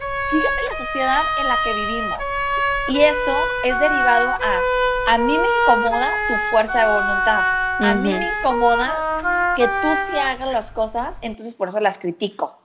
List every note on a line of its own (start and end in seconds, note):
0.00 0.70 C#5
0.70 2.18 D#5
2.18 2.92 C#5
2.93 3.67 B4
3.68 4.39 F#4
4.39 5.13 B4
5.16 5.90 A#4
5.90 6.64 G#4
6.67 8.10 F#4
8.10 8.47 G#4
8.48 8.85 A#4
8.85 9.22 D#4
9.22 9.59 F4
9.59 10.33 G4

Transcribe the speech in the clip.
fíjate la sociedad en la que vivimos. Y eso es derivado a, a mí me incomoda tu fuerza de voluntad. A mí me incomoda que tú sí hagas las cosas, entonces por eso las critico.